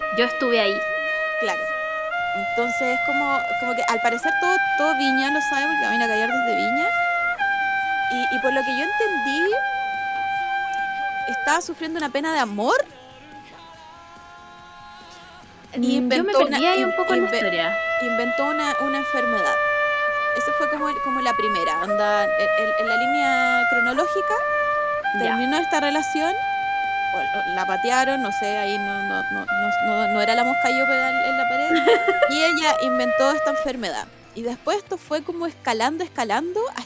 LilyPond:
\new Staff \with { instrumentName = "trumpet" } { \time 4/4 \tempo 4 = 57 dis''2 f''2 | g''4 gis''4 f''4 g''4 | gis''4 g''2 gis''4~ | gis''2.~ gis''8. e''16~ |
e''4.~ e''16 d''2 cis''16~ | cis''8. dis''4 f''4 d''4 g''16~ | g''1 | f''2. dis''4 | }